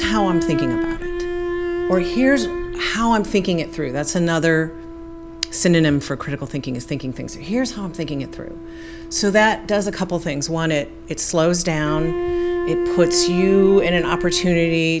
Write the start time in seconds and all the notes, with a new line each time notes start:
0.00 E4
0.99 F4
2.94 E4
11.84 F4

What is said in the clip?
how I'm thinking about it, or here's how I'm thinking it through. That's another synonym for critical thinking is thinking things. Here's how I'm thinking it through. So that does a couple things. One, it it slows down. It puts you in an opportunity